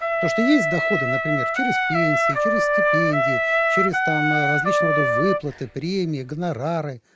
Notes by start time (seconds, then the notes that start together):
0.00 E5
1.55 F#5
1.94 E5
2.34 D5
3.12 E5
3.92 F#5
4.65 D5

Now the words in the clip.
Потому что есть доходы, например, через пенсии, через стипендии, через там различного рода выплаты, премии, гонорары.